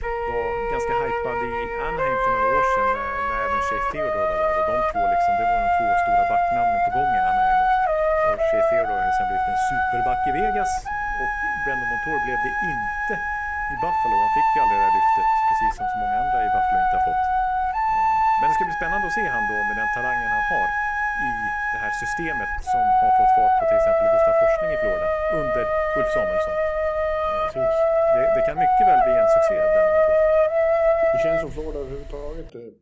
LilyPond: \new Staff \with { instrumentName = "flute" } { \time 4/4 \tempo 4 = 61 ais'2 c''4 cis''4 | dis''4 f''2 fis''4 | dis''8 e''8 fis''2 gis''4~ | gis''2 a''2 |
fis''2 a''4 gis''4~ | gis''2. fis''4 | e''4 dis''2. | e''4 fis''8 e''8 dis''4 e''4 | }